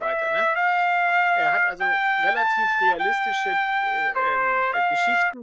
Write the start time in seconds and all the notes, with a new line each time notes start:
0.00 E5
0.55 F5
1.79 G5
2.35 A5
2.98 G5
4.14 C5
4.73 F5